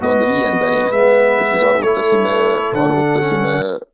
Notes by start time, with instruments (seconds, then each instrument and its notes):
0.00 tuba B3, trombone F#4, horn B4, trumpet D#5
0.90 tuba G#3, trombone B3, trumpet E5
1.80 tuba A3, trombone E4, horn A4, trumpet C#5
2.72 tuba D3, trombone D4, trumpet F#5
3.19 trombone C#4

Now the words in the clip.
tuhande viiendani. ja siis arvutasime, arvutasime